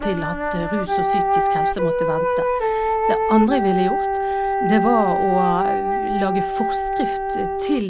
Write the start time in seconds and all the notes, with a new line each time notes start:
0.00 D4
0.87 G4
1.77 B4
2.59 A4
3.47 G4